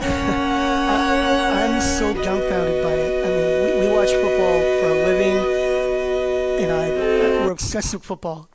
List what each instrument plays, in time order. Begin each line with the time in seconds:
0.00 cello A#3, viola C#4, violin C#5 F#5
2.15 cello B3, viola F#4, violin B4 D#5
6.96 cello C4, violin A4